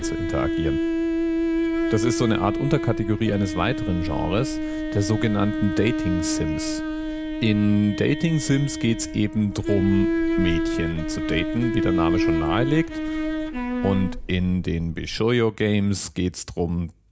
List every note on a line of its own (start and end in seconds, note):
0.00 3.23 E4
3.23 9.64 D#4
9.64 10.93 E4
10.96 11.60 D#4
11.60 12.89 E4
12.89 13.52 D#4
13.52 14.17 B3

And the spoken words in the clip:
zu interagieren. Das ist so eine Art Unterkategorie eines weiteren Genres, der sogenannten Dating Sims. In Dating Sims geht es eben drum, Mädchen zu daten, wie der Name schon nahelegt. Und in den Bishoyo Games geht es drum,